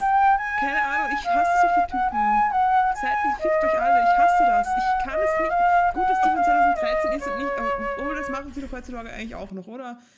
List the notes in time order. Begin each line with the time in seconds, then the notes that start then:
0.00 G5
0.37 G#5
1.23 F5
1.89 F#5
2.11 G#5
2.51 F#5
2.94 G#5
3.39 D#5
3.79 F5
4.64 F#5
5.10 D#5
5.50 F5
5.94 F#5
6.36 F5
6.75 D#5
7.19 C#5